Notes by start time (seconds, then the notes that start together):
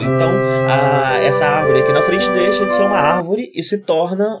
0.00 C3 G4 C5 E5
1.07 G3 B4 D5
1.58 A3 C5
2.14 B3 D5
2.69 F4